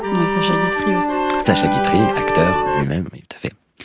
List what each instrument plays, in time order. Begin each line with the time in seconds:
0.00 bassoon G3, clarinet G4, oboe D5, flute A#5
0.73 bassoon D4, flute A5
1.08 clarinet F#4, oboe C5
1.43 bassoon G3, clarinet D4, oboe B4, flute G5
1.76 clarinet G4
1.97 oboe C5
2.12 bassoon D3, oboe D5, flute A5
2.50 clarinet F#4
2.65 oboe C5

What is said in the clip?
Ouais, Sacha Guitry aussi. Sacha Guitry, acteur lui-même, oui, tout à fait.